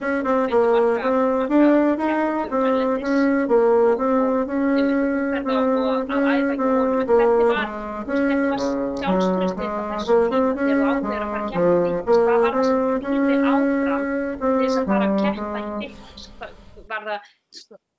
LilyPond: \new Staff \with { instrumentName = "bassoon" } { \time 4/4 \tempo 4 = 121 cis'8 c'8 ais4 c'4 d'4 | dis'4 c'4 cis'4 ais4 | c'4 cis'2 c'4~ | c'16 cis'4 c'4 ais4 gis8.~ |
gis16 cis'4 cis4 fis4 gis8.~ | gis16 ais8 c'8 cis'4 gis4 f8.~ | f16 ais4 c'4 cis'4.~ cis'16~ | cis'4 c'4 g4 gis4 | }